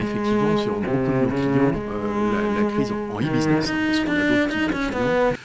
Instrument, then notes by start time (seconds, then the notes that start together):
cello
0.00 G#3
0.86 C3
1.31 C#3
1.73 G#3
3.21 D#3
3.65 D#4
4.06 D4
4.49 D#4
4.72 C#4
4.92 B3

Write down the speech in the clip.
effectivement sur beaucoup de nos clients euh, la, la, crise en e-business, hein, parce qu'on a d'autres types de clients.